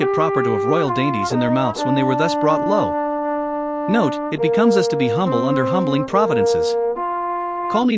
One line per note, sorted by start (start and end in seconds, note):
0.00 0.87 G4
0.87 1.31 F4
1.32 1.75 D#4
1.77 4.35 D4
4.35 5.22 A#3
5.22 6.09 C4
6.09 6.95 A#3
6.95 7.82 F4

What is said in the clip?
it proper to have royal dainties in their mouths when they were thus brought low. Note, it becomes us to be humble under humbling providences. Call me